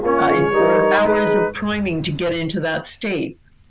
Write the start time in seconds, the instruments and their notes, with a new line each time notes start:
0.00 tuba A#3, trombone C#4, horn F4, trumpet C#5
0.27 tuba G#3
0.51 tuba G3, trombone D#4, horn A#4
1.04 tuba G#3, horn G#4, trumpet B4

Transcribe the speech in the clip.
uh, it, or hours of priming to get into that state.